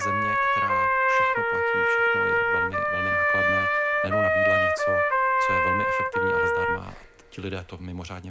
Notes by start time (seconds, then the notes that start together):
0.00 C#5
0.68 C5
1.35 A#4
2.72 D5
4.09 D#5
4.78 D5
5.10 C5
6.13 A#4